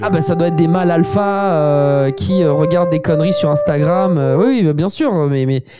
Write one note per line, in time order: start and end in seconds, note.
0.00 2.24 G4
2.28 3.04 C5
3.05 3.78 D5
3.78 4.16 C5
4.17 4.55 A#4